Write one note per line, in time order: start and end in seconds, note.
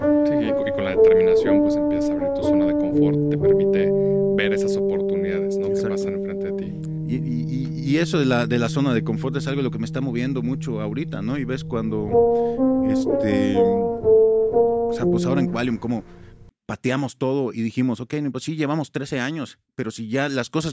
0.00 0.45 D4
0.45 0.93 C#4
0.95 1.43 A3
1.46 2.18 D4
2.18 2.42 C#4
2.43 2.91 D4
2.91 3.40 D3
3.40 6.63 G3
6.63 12.07 D#3
12.10 12.57 A#3
12.57 13.05 C4
13.09 13.29 C#4
13.29 13.54 C4
13.54 14.02 A#3
14.02 14.51 A3
14.52 15.00 A#3
15.00 15.49 F3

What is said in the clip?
Sí, y con la determinación, pues empiezas a abrir tu zona de confort, te permite ver esas oportunidades, ¿no? Que pasan enfrente de ti. Y, y, y, eso de la, de la zona de confort es algo lo que me está moviendo mucho ahorita, ¿no? Y ves cuando, este, o sea, pues ahora en Qualium, como pateamos todo y dijimos, ok, pues sí, llevamos 13 años, pero si ya las cosas